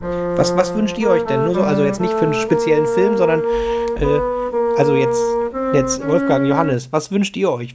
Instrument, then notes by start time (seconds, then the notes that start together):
bassoon
0.01 F3
1.00 A#3
1.24 A3
1.53 G3
1.98 A3
2.48 A#3
4.02 B3
4.51 A#3
5.52 C4
5.98 C#4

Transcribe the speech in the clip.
Was, was wünscht ihr euch denn? Nur so, also jetzt nicht für einen speziellen Film, sondern äh, also jetzt Jetzt, Wolfgang, Johannes, was wünscht ihr euch?